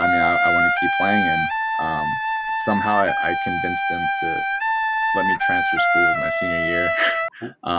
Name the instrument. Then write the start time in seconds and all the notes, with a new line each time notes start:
trumpet
0.00 F5
0.76 G5
1.50 A5
3.06 G5
4.60 A5
5.39 G5
5.76 F5
6.15 E5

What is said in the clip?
I mean I, I want to keep playing, and um, somehow I, I convinced them to let me transfer schools my senior year. um,